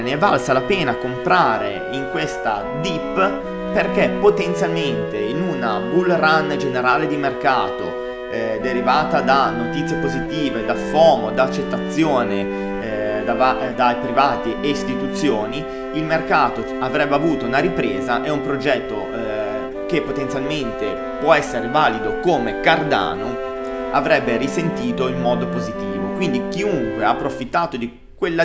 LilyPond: <<
  \new Staff \with { instrumentName = "clarinet" } { \time 4/4 \tempo 4 = 70 dis''4. e''8 fis''4 e''4 | dis''4 d''8 cis''2~ cis''8 | dis''2 e''4 g''4 | c''4 d''4 b'4 c''4 |
d''2 e''2~ | e''2. d''4 | e''4 fis''4 g''4 e''4~ | e''4 d''2 c''4 | }
  \new Staff \with { instrumentName = "horn" } { \time 4/4 b'2 cis''4 b'4~ | b'2 ais'2 | b'1 | a'2 g'4 fis'8 e'8 |
d'4 g'2.~ | g'1~ | g'4 a'4 g'2 | a'2 g'2 | }
  \new Staff \with { instrumentName = "viola" } { \time 4/4 fis'2. b8 cis'8 | dis'8 b8 gis'4 fis'2~ | fis'2 b4 e'4~ | e'4 d'2 c'4 |
b2 c'2~ | c'2. d'4 | c'2 d'4 c'4~ | c'2 b4 e'4 | }
  \new Staff \with { instrumentName = "cello" } { \time 4/4 b,4 b4 ais4 gis4 | fis4 e4 fis2 | b2 g8 fis8 e4 | a8 g8 fis4 g4 a4 |
b4 g4 c'2 | c2 c'4 b4 | c'8 b8 a4 b4 c'8 b8 | a8 g8 f4 g4 c4 | }
>>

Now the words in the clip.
ne è valsa la pena comprare in questa dip perché potenzialmente in una bull run generale di mercato eh, derivata da notizie positive, da FOMO, da accettazione eh, da, eh, dai privati e istituzioni, il mercato avrebbe avuto una ripresa e un progetto eh, che potenzialmente può essere valido come Cardano avrebbe risentito in modo positivo. Quindi chiunque ha approfittato di quella